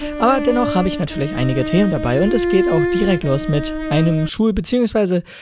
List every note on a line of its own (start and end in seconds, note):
0.00 1.05 D4
1.09 2.13 D#4
2.13 3.20 F4
3.22 4.29 D#4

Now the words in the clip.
Aber dennoch habe ich natürlich einige Themen dabei und es geht auch direkt los mit einem Schul- beziehungsweise